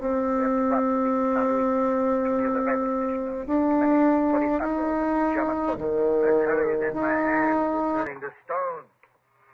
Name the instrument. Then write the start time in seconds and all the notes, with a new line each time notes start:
bassoon
0.00 C4
3.46 D4
4.62 D#4
5.77 D#3
6.93 D#4